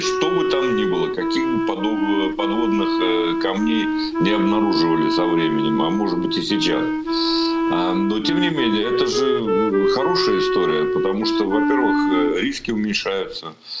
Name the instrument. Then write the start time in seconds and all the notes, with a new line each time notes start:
clarinet
0.00 F#4
1.16 E4
1.75 D#4
2.36 E4
3.53 D#4
4.11 E4
6.46 D#4
7.03 E4
8.21 D4
8.53 E4
8.81 F#4
9.10 G#4
9.44 A4
9.71 G4
9.97 F#4
11.17 E4
11.46 D4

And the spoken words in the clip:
Что бы там ни было, каких бы подводных э, камней не обнаруживали со временем, а может быть и сейчас. А, но, тем не менее, это же хорошая история, потому что, во-первых, э, риски уменьшаются